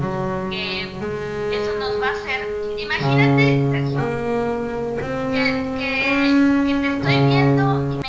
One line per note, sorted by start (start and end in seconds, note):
0.00 1.00 F#3
1.00 3.00 G#3
3.00 3.98 C#3
3.98 4.98 A#3
5.00 6.00 C4
6.01 7.01 C#4
7.02 8.02 C#3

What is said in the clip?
Que eso nos va a hacer, imagínate, Sergio, que, que, que, te estoy viendo y me